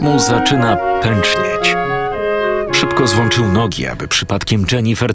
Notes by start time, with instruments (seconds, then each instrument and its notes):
0.00 tuba A#3, clarinet C#4, oboe A#4, flute F#5
0.25 tuba C4, clarinet D#4
0.50 tuba C#4, clarinet F4, oboe G#4, flute F5
0.77 clarinet F#4, oboe A#4
1.05 tuba G#3, clarinet G#4, oboe C5, flute D#5
1.35 tuba F#3
1.59 tuba F3, oboe C#5, flute F5
1.84 tuba C#3, flute F#5
2.11 tuba G#3, oboe C5, flute D#5
2.39 clarinet F#4
2.66 tuba C#3, clarinet F4, oboe G#4, flute C#5